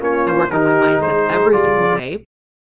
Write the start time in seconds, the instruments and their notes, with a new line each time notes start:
0.00 tuba A#3, trombone C#4, horn F4, trumpet C#5
0.27 trumpet C5
0.48 tuba D#3, trombone D#4, horn G4, trumpet A#4
0.99 tuba G#3, horn G#4, trumpet C5
1.51 tuba G3, trombone F4, trumpet D5
1.75 tuba F3